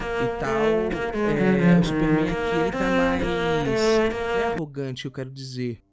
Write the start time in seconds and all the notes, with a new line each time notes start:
0.00 A#3
0.45 A3
0.92 A#3
1.13 G#3
1.39 F#3
1.59 F3
1.85 D#3
2.28 A#3
2.73 C4
3.22 A#3
3.65 A3
4.11 A#3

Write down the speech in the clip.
e tal. É, o Superman aqui, ele tá mais. Não é arrogante, eu quero dizer.